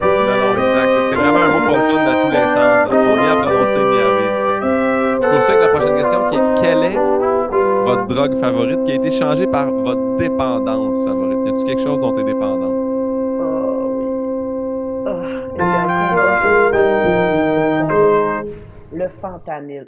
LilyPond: <<
  \new Staff \with { instrumentName = "trumpet" } { \time 4/4 \tempo 4 = 104 d''4 dis''4 f''4 g''4~ | g''8 f''8 dis''4 d''2 | e''4 fis''4 g''2~ | g''1~ |
g''1~ | g''1~ | g''2. a''8 g''8 | f''4 g''2 c''4 | }
  \new Staff \with { instrumentName = "horn" } { \time 4/4 b'4 c''4 ais'4. c''8 | d''4 g'8 a'8 b'2 | c''2 d''4 c''4 | g'4 b'4 c''2~ |
c''1~ | c''1~ | c''1 | d''8 ais'2~ ais'8 gis'4 | }
  \new Staff \with { instrumentName = "trombone" } { \time 4/4 g'2 f'4 dis'4 | d'4 dis'8 f'8 g'2~ | g'4 a'4 g'8 f'8 dis'4 | d'8 e'8 f'4 e'2~ |
e'1~ | e'1~ | e'2. f'4~ | f'4 dis'2. | }
  \new Staff \with { instrumentName = "tuba" } { \time 4/4 g4 c'4 d'4 dis'4 | b4 c'4 g2 | c'4 b8 a8 b4 c'4 | b4 g4 c'2~ |
c'1~ | c'1~ | c'2. f4 | ais8 gis8 g8 f8 dis4 gis4 | }
>>